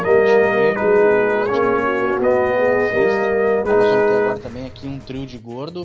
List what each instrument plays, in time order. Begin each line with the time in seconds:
0.00 tuba G3, trombone A#3, horn A#4, trumpet D#5
0.74 tuba G#3, trombone D#4, horn G#4, trumpet B4
1.46 tuba A#3, trombone C#4, trumpet C#5
1.83 horn F#4
2.19 tuba B3, trombone B3, trumpet D#5
2.57 horn G#4
2.91 tuba G3, trombone A#3, horn A#4
3.63 tuba G#3, trombone D#4, horn G#4, trumpet B4